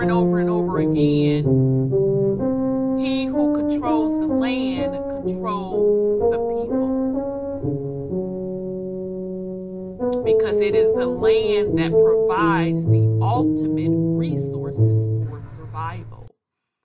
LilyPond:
\new Staff \with { instrumentName = "tuba" } { \time 4/4 \tempo 4 = 126 f4. dis8 d4 c4 | g4 c'2 d'4 | dis'4 c'4 cis'4 fis4 | gis4 ais4 c'4 cis'4 |
cis4 fis2.~ | fis4 b8 a8 gis8 a8 b8 a8 | gis8 e8 a4 e4 a,4 | dis4 e4 cis4 a,4 | }